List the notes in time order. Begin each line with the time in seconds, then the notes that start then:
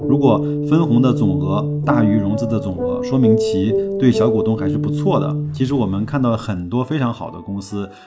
0.00 D3
1.86 D4
2.29 C#4
2.77 B3
3.21 A3
3.68 G3
4.12 A3
4.56 D3